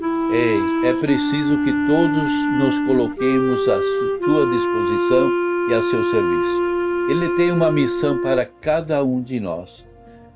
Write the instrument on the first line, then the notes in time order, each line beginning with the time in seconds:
clarinet
0.00 E4
1.03 D4
3.16 G4
4.19 F4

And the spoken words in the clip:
é, preciso que todos nos coloquemos à sua disposição e a seu serviço. Ele tem uma missão para cada um de nós.